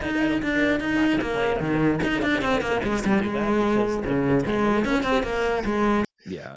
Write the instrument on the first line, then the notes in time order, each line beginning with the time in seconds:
cello
0.01 D#4
0.42 D4
0.79 D#4
1.21 A#3
1.59 D#3
2.03 D#4
2.22 D4
2.41 C4
2.61 A#3
2.83 G#3
3.04 G3
3.23 G#3
4.04 C#3
4.46 G#3
4.84 C#4
5.03 C4
5.23 A#3
5.65 G#3